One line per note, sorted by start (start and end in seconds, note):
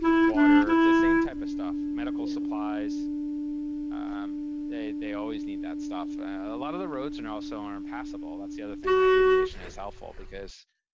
0.00 0.32 E4
0.33 0.65 D4
0.65 1.27 E4
1.27 8.84 D4
8.84 9.47 F#4